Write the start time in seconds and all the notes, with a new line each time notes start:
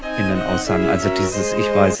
0.00 C4 D#4 D#5 G#5
0.35 F#5
0.66 C#4 E4 G#4 E5
1.00 F#4 A#4
1.31 G#3 G#4 C5 D#5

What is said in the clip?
in den Aussagen. Also dieses, ich weiß,